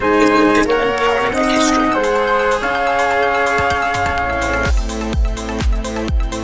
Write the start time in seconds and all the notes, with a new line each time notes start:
0.00 G#3 D#4 C5 G#5
0.65 A#3 A#4 C#5 F#5
1.31 C4 D#4 D#5
1.94 G#3 G#4 C5
2.60 C#4 C#5 F5